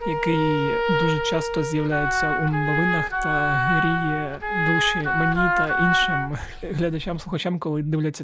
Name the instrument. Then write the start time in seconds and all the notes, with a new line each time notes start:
oboe
0.00 A#4
1.89 F#4
2.51 G#4
3.10 F#4
4.41 G#4
5.04 F#4
5.35 F4
5.68 F#4